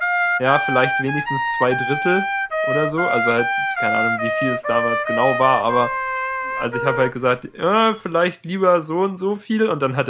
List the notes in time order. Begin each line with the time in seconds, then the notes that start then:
0.00 F5
0.43 G5
1.06 G#5
1.25 A#5
1.69 G5
2.50 D#5
2.97 F5
3.37 G5
3.76 F5
4.18 D#5
4.63 D5
5.05 D#5
5.42 D5
5.68 C5
6.72 A#4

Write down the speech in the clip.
ja, vielleicht wenigstens zwei Drittel oder so. Also halt, keine Ahnung, wie viel es damals genau war, aber also ich habe halt gesagt, ja, vielleicht lieber so und so viel und dann hat